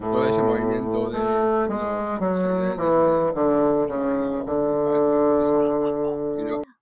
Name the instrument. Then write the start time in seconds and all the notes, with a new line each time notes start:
bassoon
0.00 A2
1.12 A3
1.68 G#3
2.19 F#3
2.76 E3
3.34 D3
3.87 C#3
4.45 D3